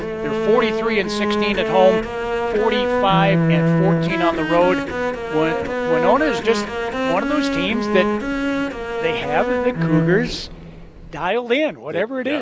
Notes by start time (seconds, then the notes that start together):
0.00 A3
1.03 G#3
1.55 A3
2.03 A#3
2.56 B3
3.09 E3
4.09 E4
4.36 D#4
4.61 C#4
4.90 B3
5.14 A#3
5.65 B3
6.16 A#3
6.42 G#3
6.67 A#3
6.92 C4
7.17 C#4
7.70 G#3
8.21 C#4
8.71 A#3
9.23 B3
9.75 E3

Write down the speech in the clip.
They're 43 and 16 at home, 45 and 14 on the road. Winona is just one of those teams that they have the Cougars dialed in, whatever it yeah.